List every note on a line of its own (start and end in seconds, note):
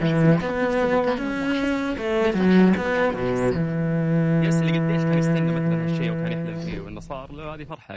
0.00 0.39 E3
0.40 1.17 B3
1.17 1.96 C#4
1.97 2.34 A3
2.34 2.73 F#3
2.77 3.14 B3
3.14 3.53 B2
3.54 6.70 E3